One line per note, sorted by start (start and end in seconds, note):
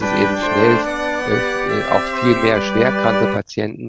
0.00 0.39 G3
0.00 1.25 D4
0.00 0.38 B4
0.00 0.84 G5
0.41 0.84 A3
0.41 0.83 C5
0.84 1.68 B3
0.84 2.11 D5
0.84 1.68 F#5
1.25 3.36 G4
1.68 2.53 C4
1.68 2.53 E5
2.12 2.54 C5
2.54 3.37 G3
2.54 3.37 B4
2.54 3.37 D5